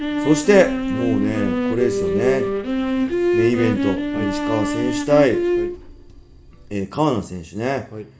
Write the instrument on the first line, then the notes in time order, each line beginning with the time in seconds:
viola
0.00 D4
0.44 C4
1.33 B3
1.77 G3
2.64 C4
3.10 F4
3.53 B3
3.75 C#4
3.96 D4
5.06 C#4
5.30 F4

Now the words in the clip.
そして、もうね、これですよね。メインイベント、はい。西川選手対、はい。えー川名選手ね。